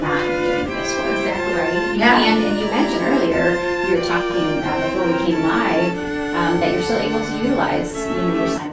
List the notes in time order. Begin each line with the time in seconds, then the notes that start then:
0.00 D4 F4 B4 F5
0.64 E4 G4 C5 G5
1.32 F4 A5
1.96 D4 D5 A#5
2.64 E4 G4
2.98 C5
3.30 F4 A5
3.94 A#3 D5 G5
4.60 C4 E4 C5
4.95 A#4
5.30 C#4 A4 A5
5.94 D4 F#5
6.59 D3
7.91 A3 C#4 E5
8.27 G4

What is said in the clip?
not doing this work. Exactly. Right. Yeah. And and you mentioned earlier we were talking uh, before we came live um, that you're still able to utilize, you know, your sign